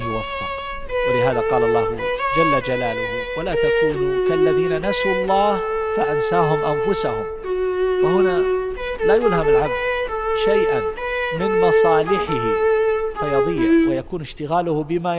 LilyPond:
\new Staff \with { instrumentName = "viola" } { \time 4/4 \tempo 4 = 137 cis''2 b'4 a'4~ | a'8 b'8 cis''4 b'2 | ais'4 fis'2 b'4 | a'1~ |
a'4 fis'2. | b'8 a'8 gis'8 a'8 b'4 a'4~ | a'4 b'4 a'4. gis'8 | a'2 gis'4 e'4 | }